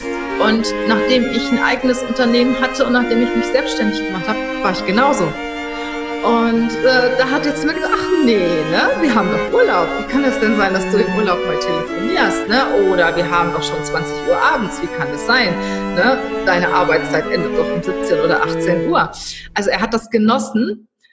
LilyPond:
<<
  \new Staff \with { instrumentName = "violin" } { \time 4/4 \tempo 4 = 101 ais'4 c''4 f''4 dis''4~ | dis''4 f''4 g''2 | f''2. g''4~ | g''4 ais''4 gis''4. fis''8 |
f''4 fis''4 a''4 d''4 | e''4 fis''2.~ | fis''2 e''2 | fis''4 e''8 d''8 cis''4 b'4 | }
  \new Staff \with { instrumentName = "violin" } { \time 4/4 f'8 g'8 gis'4. ais'8 c''4~ | c''4 ais'2 c''4~ | c''4 ais'2.~ | ais'4 dis''2 c''4 |
cis''2. b'4 | a'1~ | a'4 b'2 a'4~ | a'4 gis'4 a'2 | }
  \new Staff \with { instrumentName = "viola" } { \time 4/4 cis'4 dis'4 cis'4 gis'4~ | gis'4 f'4 dis'2~ | dis'4 d'2 dis'4~ | dis'4 fis'4 dis'4 gis'4~ |
gis'4 cis'4 fis'2 | e'4 d'2.~ | d'2. cis'4 | d'8 cis'8 b4 cis'8 d'8 e'4 | }
  \new Staff \with { instrumentName = "cello" } { \time 4/4 ais4 gis4 cis'4 c'4~ | c'4 d'4 dis'4 c'4 | gis4 ais2 dis4~ | dis4 dis'4 c'4 gis4 |
cis'4 a8 gis8 fis4 b4 | cis'4 d'4 d2 | d'8 cis'8 b8 a8 g4 a4 | d4 gis4 a4 e4 | }
>>